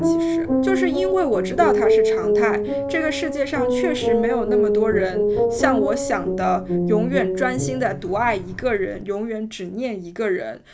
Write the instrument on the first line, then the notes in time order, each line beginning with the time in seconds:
tuba
0.00 E4
0.48 C4
0.92 C#4
1.33 F#3
1.59 G#3
1.81 A3
2.22 G#3
2.66 C#4
3.55 B3
4.02 A#3
4.46 G#3
4.91 F#3
5.13 G#3
5.36 A#3
5.59 C4
5.80 C#4
6.24 F#3
6.68 F3
7.11 F#3
7.57 C#3